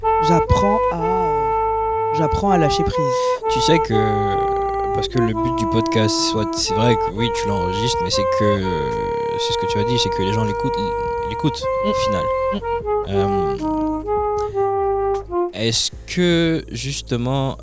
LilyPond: \new Staff \with { instrumentName = "saxophone" } { \time 4/4 \tempo 4 = 124 a'4 b'4 a'2~ | a'4 g'4 b'4 a'4 | g'2~ g'8 f'8 e'4~ | e'4.~ e'16 a'4 ais'4~ ais'16~ |
ais'8. c''4 ais'2~ ais'16~ | ais'1 | c''2 ais'8 gis'8 g'4 | dis'4 gis'4 g'4. f'8 | }